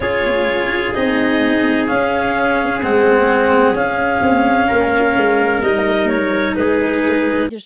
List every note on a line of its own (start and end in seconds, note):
0.00 0.92 C#4
0.00 0.94 F4
0.00 4.67 G#4
0.00 0.93 C#5
0.93 1.88 C4
0.93 1.87 D#4
0.93 1.87 D#5
1.87 2.81 C#4
1.87 2.82 C#4
1.87 2.81 F5
2.82 3.72 G#3
2.82 3.74 C4
2.82 3.76 F#5
3.72 4.19 C#4
3.72 5.62 C#4
3.72 5.61 F5
4.21 4.68 C4
4.67 5.16 A#3
4.67 6.55 A#4
5.16 5.61 G#3
5.61 6.55 G3
5.61 7.49 D#4
5.61 6.07 D#5
6.07 6.54 C#5
6.55 7.49 G#3
6.55 7.49 G#4
6.55 7.48 B4